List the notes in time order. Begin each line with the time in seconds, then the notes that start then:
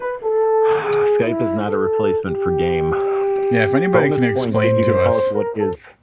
0.00 B4
0.21 A4
0.82 G#4
1.23 E4
1.64 A4
2.26 G4
4.52 C5
5.34 A#4
5.58 A4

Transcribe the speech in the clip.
Skype is not a replacement for game. Yeah, if anybody Bonus can explain if you to can us, tell us what is